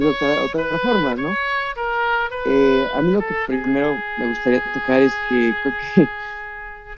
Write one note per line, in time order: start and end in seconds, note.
0.00 0.56 C#5
0.57 1.15 B4
1.17 1.75 C#5
1.76 2.30 A#4
2.30 3.17 B4
3.19 3.48 A4
3.50 6.97 G#4